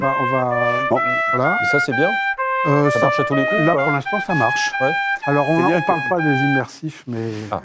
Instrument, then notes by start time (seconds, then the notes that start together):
trumpet
0.00 C5
0.50 D5
0.94 E5
1.43 F5
1.90 G5
2.37 C5
2.83 D5
3.31 D#5
3.77 F5
4.04 G5
4.28 G#5
4.71 G5
5.21 G#5
6.17 G5